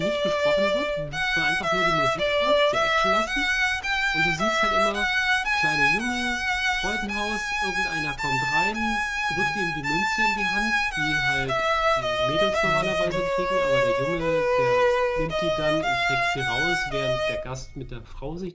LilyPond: \new Staff \with { instrumentName = "violin" } { \time 4/4 \tempo 4 = 110 d''2 fis''4 e''4 | d''4 e''4 fis''4 g''4 | e''4 fis''4 gis''4 fis''4~ | fis''4 gis''2 a''4 |
gis''2 a''4 gis''4 | fis''4 e''4 dis''4 e''8 dis''8 | cis''2 b'2 | dis''4 f''4 fis''4 dis''4 | }